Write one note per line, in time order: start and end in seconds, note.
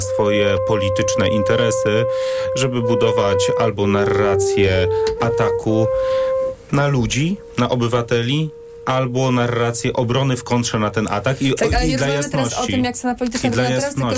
0.00 2.79 C5
2.79 3.73 B4
3.76 4.70 G4
4.72 5.16 A4
5.16 5.63 A#4
5.66 6.57 C5
6.57 13.13 A#4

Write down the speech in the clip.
swoje polityczne interesy, żeby budować albo narrację ataku na ludzi, na obywateli, albo narrację obrony w kontrze na ten atak. I, tak, ale i nie dla jasności. teraz o tym, jak scena polityczna wygląda teraz, tylko